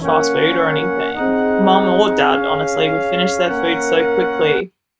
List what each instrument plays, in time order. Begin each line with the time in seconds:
0.00 tuba A#3, trombone C#4, horn A#4, trumpet F#5
1.14 tuba C4, trombone D#4, horn G#4
2.31 trombone C#4, tuba C#4, trumpet F5
3.46 tuba A#3, horn A#4, trumpet F#5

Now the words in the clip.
fast food or anything, mum or dad, honestly, would finish their food so quickly